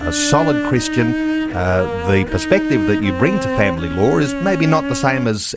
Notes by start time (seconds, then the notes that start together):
0.00 D4
0.73 D#4
1.51 A#3
2.28 D#4
3.02 C4
3.78 C#4